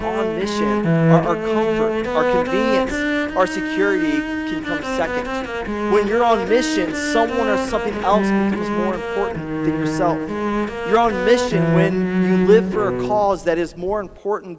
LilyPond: \new Staff \with { instrumentName = "cello" } { \time 4/4 \tempo 4 = 146 a4 gis4 e4 a4~ | a4 b4 c'4 d'4 | dis'2.~ dis'16 d'8 c'16~ | c'16 b8 c'8 ais8 gis4 ais4 dis'16~ |
dis'8. d'4 c'4 ais8 gis16 ais16 g16~ | g8. gis4 ais4 dis4~ dis16~ | dis4 gis4 ais4 b4 | e4 fis2 b,4 | }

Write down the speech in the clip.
on mission, our, our comfort, our convenience, our security can come second. When you're on mission, someone or something else becomes more important than yourself. You're on mission when you live for a cause that is more important